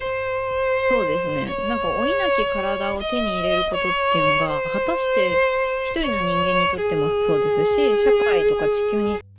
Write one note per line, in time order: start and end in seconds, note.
0.00 1.47 C5
1.47 2.97 C#5
3.00 3.73 D#5
3.73 4.47 C#5
4.47 5.97 C5
6.02 6.76 C#5
6.76 9.20 G#4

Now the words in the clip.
そうですね。なんか老いなき体を手に入れることっていうのが果たして一人の人間にとってもそうですし社会とか地球に